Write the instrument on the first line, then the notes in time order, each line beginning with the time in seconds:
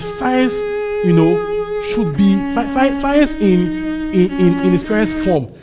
viola
0.00 G#4
2.15 C#4
3.24 D#4
4.29 C#4
4.83 D#4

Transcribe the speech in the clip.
science, you know, should be science, science in, in, in, in its form